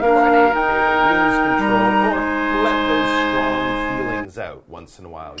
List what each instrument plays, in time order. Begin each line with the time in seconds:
0.00 bassoon A#3, clarinet D4, oboe A#4, flute F5
0.51 clarinet D#4, bassoon D#4, flute G5
1.58 bassoon G3, flute A#5
2.11 bassoon G#3, oboe C5, flute G#5